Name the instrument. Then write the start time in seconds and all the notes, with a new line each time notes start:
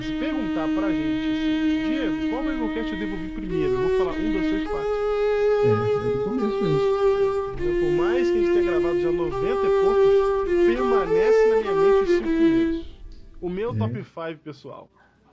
viola
0.00 D#4
3.50 F#4
4.10 D#4
4.65 G#4
6.38 G4
7.58 F4
9.31 G4
10.46 F4
10.77 G4
11.05 A4
11.64 G4
12.06 F4
12.24 E4